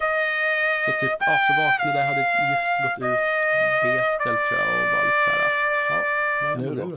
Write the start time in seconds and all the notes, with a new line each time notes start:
0.00 D#5
1.19 G5
1.78 F5
3.01 D#5
4.19 D5